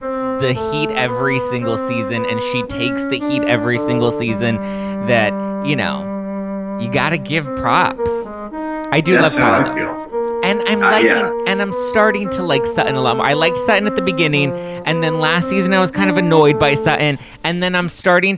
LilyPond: \new Staff \with { instrumentName = "bassoon" } { \time 4/4 \tempo 4 = 113 c'4 a4 b4 c'4 | b4 cis'4 d'4 d4 | g1~ | g2 c'4 ais8 gis8 |
dis'4 c'8 d'8 dis'4 ais4~ | ais2 b4 c'8 ais8 | a4 b4 c'4 f4 | b4 c'4 d'4 a4 | }